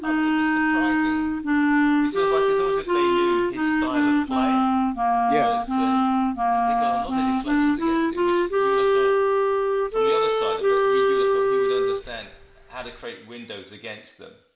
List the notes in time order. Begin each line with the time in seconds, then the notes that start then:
0.00 D#4
1.43 D4
2.12 G4
2.86 F4
3.53 D#4
3.90 D4
4.27 C4
4.94 A#3
5.66 C4
6.35 A#3
7.07 C4
7.44 D4
7.77 E4
8.13 F4
8.49 G4
9.91 A4
10.60 G4